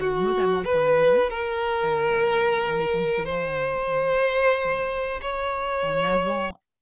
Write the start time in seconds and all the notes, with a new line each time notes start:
0.00 F#4
0.64 B4
1.30 A#4
3.25 C5
5.21 C#5